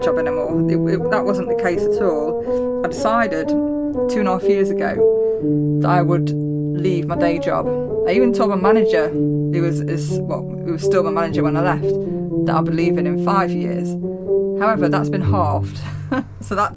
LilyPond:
\new Staff \with { instrumentName = "tuba" } { \time 4/4 \tempo 4 = 122 b4 e4 b4 ais8 gis8 | ais4 b4 cis'4 d'4 | b4 g4 a4 d4~ | d2~ d8 d'8 cis'8 b8 |
a8 g4 a4 d4.~ | d8 fis4. g4 d4 | g8 f8 e4 f2~ | f8 fis8 g4 d4 g,4 | }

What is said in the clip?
job anymore. It, it, that wasn't the case at all. I decided two and a half years ago that I would leave my day job. I even told my manager, who was is well, who was still my manager when I left, that I'll be leaving in five years. However, that's been halved. so that